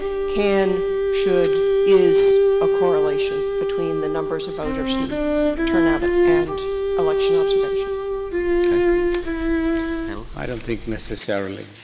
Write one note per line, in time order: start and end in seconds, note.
0.00 4.62 G4
4.62 5.09 C4
5.10 5.56 D4
5.57 6.00 E4
6.00 6.47 F4
6.47 8.31 G4
8.31 9.23 F4
9.24 10.17 E4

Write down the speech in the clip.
can, should, is a correlation between the numbers of voters who turn out and election observation. Okay. I don't think necessarily.